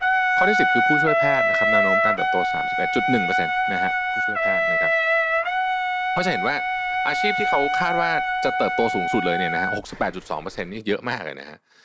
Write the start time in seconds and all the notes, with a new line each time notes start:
0.00 F#5
1.06 E5
2.17 F#5
4.35 E5
5.44 F#5